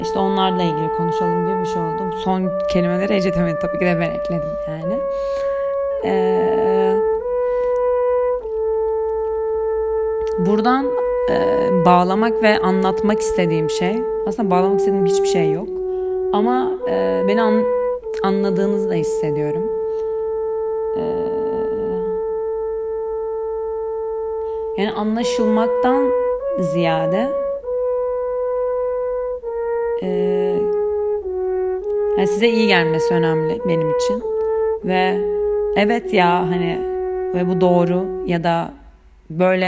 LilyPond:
\new Staff \with { instrumentName = "horn" } { \time 4/4 \tempo 4 = 50 a'2 d''2 | cis''4 a'4 b'4 a'4~ | a'4 b'4 a'2 | g'4 fis'4 b'4 a'4~ |
a'1~ | a'4 b'4 cis''4 b'4~ | b'8 ais'8 gis'4 fis'8 gis'8 ais'4 | b'8 a'8 gis'4 fis'2 | }